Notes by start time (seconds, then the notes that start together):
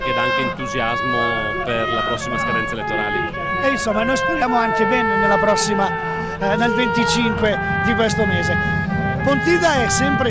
0.00 C5
0.58 C#5
1.67 D#5
2.19 C#5
2.78 G#4
3.32 C#5
3.90 C5
4.45 A4
6.39 A#4
7.50 G4
8.05 G#4
8.88 G4
9.17 G#4
9.74 G4